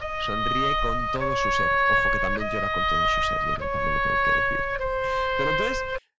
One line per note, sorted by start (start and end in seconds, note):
0.00 1.19 D#5
1.19 2.38 C#5
2.38 3.58 D#5
3.59 4.79 C#5
4.79 5.98 C5